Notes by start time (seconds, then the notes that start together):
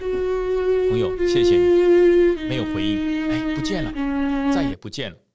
0.00 F#4
1.18 F4
2.36 D#4
3.94 C#4